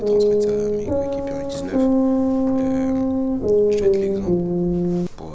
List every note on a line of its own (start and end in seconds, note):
0.00 0.85 G#3
0.87 1.71 C#4
1.72 3.41 C4
3.42 3.81 G#3
3.81 4.23 G3
4.26 5.07 F3